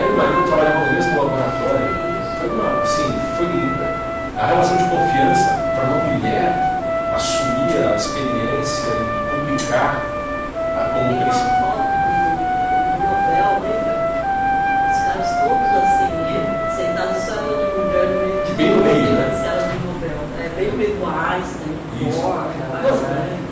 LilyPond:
\new Staff \with { instrumentName = "flute" } { \time 4/4 \tempo 4 = 97 c''4 g''4 e''2 | d''4 e''2 fis''4 | g''4 e''4 fis''4 e''4~ | e''4 d''2.~ |
d''4 e''4 fis''4 g''4 | fis''4 g''4 e''4 g''4~ | g''8 f''8 g''4 e''2 | d''2 e''2 | }